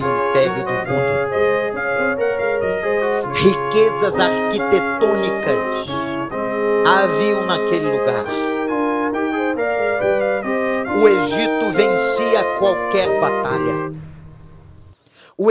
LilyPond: <<
  \new Staff \with { instrumentName = "trumpet" } { \time 4/4 \tempo 4 = 138 cis''4. dis''8 f''4 dis''4 | f''4 fis''8 f''8 dis''4. cis''8~ | cis''4. dis''4 f''4 dis''8~ | dis''4. cis''4 dis''4.~ |
dis''2. g''4 | gis''4 g''4 f''4 g''8 f''8 | dis''4 f''4 g''4 f''4 | dis''4 d''4 dis''4 c''4 | }
  \new Staff \with { instrumentName = "horn" } { \time 4/4 gis'4 ais'8 c''8 cis''4 c''4 | cis''2~ cis''8 c''4 gis'8~ | gis'2.~ gis'8 ais'8~ | ais'8 gis'8 fis'8 e'4 gis'4.~ |
gis'2 c''4 ais'4~ | ais'4. c''8 d''2 | c''4 ais'2 c''4~ | c''4 ais'2. | }
  \new Staff \with { instrumentName = "trombone" } { \time 4/4 f'4 fis'4 gis'2~ | gis'4 ais'4. gis'8 fis'8 f'8~ | f'4. dis'4 cis'4.~ | cis'8 c'4 cis'4 c'4.~ |
c'2 gis'4 g'4 | f'4 g'8 gis'8 ais'4 b'4 | g'4 f'4 dis'4 c'4 | f'2 dis'8 f'8 g'4 | }
  \new Staff \with { instrumentName = "tuba" } { \time 4/4 cis'4 fis4 cis4 gis4 | cis'8 c'8 ais8 gis8 fis8 gis4 cis8~ | cis4. c'4 cis'4 g8~ | g8 gis4 cis4 gis4.~ |
gis2. dis'4 | d'4 dis'4 ais8 gis8 g4 | c'4 d'4 dis'4 a4~ | a4 ais4 g4 dis4 | }
>>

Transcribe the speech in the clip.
império do mundo riquezas arquitetônicas haviam naquele lugar. O Egito vencia qualquer batalha. O